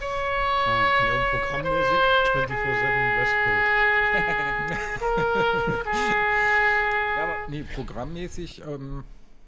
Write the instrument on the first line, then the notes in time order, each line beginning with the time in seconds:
oboe
0.00 C#5
1.63 C5
2.49 G#4
5.00 A#4
5.85 G#4